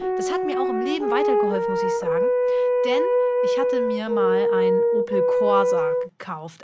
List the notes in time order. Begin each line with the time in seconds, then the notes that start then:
0.00 F#4
1.00 G#4
1.51 A#4
2.02 B4
4.07 A#4
5.08 B4